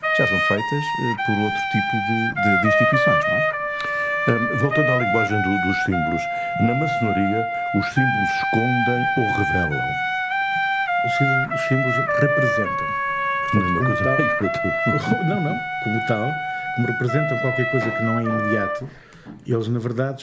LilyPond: \new Staff \with { instrumentName = "trumpet" } { \time 4/4 \tempo 4 = 102 dis''4 ais''4 g''2 | f''8 dis''8 d''8 dis''8 d''2 | dis''8 f''8 fis''4 f''2~ | f''4. g''2~ g''8~ |
g''8 fis''4 g''4 f''4 e''8~ | e''8 d''4 cis''2 d''8~ | d''8 e''4 fis''2~ fis''8~ | fis''4 e''2 d''4 | }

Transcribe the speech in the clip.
já são feitas uh, por outro tipo de, de, de instituições, não é? Voltando à linguagem do, dos símbolos, na maçonaria os símbolos escondem ou revelam? Os símbolos, os símbolos representam. Portanto, não, é coisa tal, outra. não, não, como tal, como representam qualquer coisa que não é imediato, eles na verdade